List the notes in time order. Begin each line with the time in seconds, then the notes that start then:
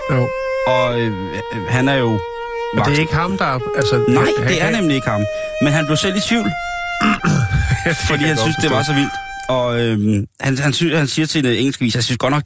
0.00 C5
0.91 A#4
3.57 G#4
4.49 D#5
6.28 F5
7.19 G5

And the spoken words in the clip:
Jo. Og øh, øh, han er jo... Og det er ikke ham, der er... Altså, Nej, han, det er nemlig ikke ham. Men han blev selv i tvivl, fordi han synes, det var så vildt. Og øhm, han, han, sy, han siger til en engelsk vis, jeg synes godt nok,